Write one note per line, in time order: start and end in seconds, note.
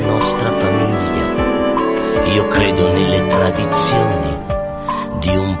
0.00 0.45 B3
0.00 0.44 D4
0.00 0.90 F#4
0.00 0.90 D5
0.45 0.89 A3
0.45 0.87 C#4
0.87 1.78 G#3
0.87 1.75 B3
0.87 2.66 E4
0.87 1.35 E5
1.35 1.78 D5
1.75 3.52 A3
1.75 2.22 A3
1.75 2.66 C#5
2.22 2.66 G#3
2.66 3.51 F#3
2.66 3.54 A4
2.66 3.51 D5
3.51 4.39 E3
3.51 4.42 C#4
3.51 4.43 G#4
3.51 4.40 C#5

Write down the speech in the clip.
nostra famiglia. Io credo nelle tradizioni di un